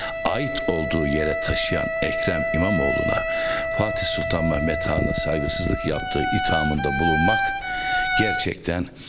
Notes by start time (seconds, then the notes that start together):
0.00 E5
5.92 F#5
6.77 G5
7.61 F#5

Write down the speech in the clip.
ait olduğu yere taşıyan Ekrem İmamoğlu'na Fatih Sultan Mehmet Han'a saygısızlık yaptığı ithamında bulunmak gerçekten